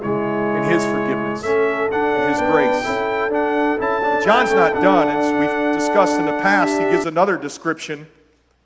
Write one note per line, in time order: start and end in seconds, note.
0.00 1.42 C#3
0.00 1.44 G#3
0.00 1.41 E4
0.00 1.42 C#5
1.42 1.89 A3
1.42 1.91 C#4
1.42 2.37 A4
1.42 1.89 E5
1.91 2.83 D4
1.91 2.12 D4
1.91 2.38 F#5
2.12 2.36 C#4
2.37 2.84 B3
2.37 2.82 B4
2.37 3.32 G5
2.82 3.28 C#4
2.82 3.30 E4
2.82 6.57 A4
3.28 3.75 D4
3.28 3.77 D4
3.28 3.80 F#5
3.78 4.48 C#4
3.78 4.01 E4
3.78 4.27 A5
4.03 4.24 D4
4.24 4.47 E4
4.24 4.74 G5
4.48 4.72 A3
4.48 4.71 C#4
4.73 7.04 D4
4.73 6.59 F#5
6.59 7.04 G4
6.59 7.04 E5